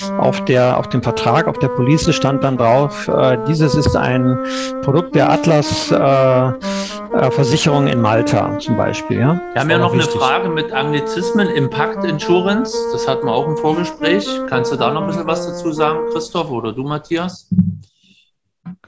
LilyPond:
\new Staff \with { instrumentName = "bassoon" } { \time 4/4 \tempo 4 = 118 g4 gis4 a4 b4 | c'4 gis4 a4 b4 | c'2 d'4 dis'8 d'8 | c'4 g8 gis8 ais4 c'4 |
d'4 dis'4 f'4 ais4~ | ais4 a4 ais4 a8 g8 | a4 ais2 dis'8 d'8 | c'8 ais8 a8 g8 f4 ais4 | }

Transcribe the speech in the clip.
auf der, auf dem Vertrag, auf der Police stand dann drauf, äh, dieses ist ein Produkt der Atlas, äh, äh, Versicherung in Malta zum Beispiel. Ja? Wir haben ja noch, noch eine Frage mit Anglizismen, Impact Insurance, das hatten wir auch im Vorgespräch. Kannst du da noch ein bisschen was dazu sagen, Christoph oder du, Matthias?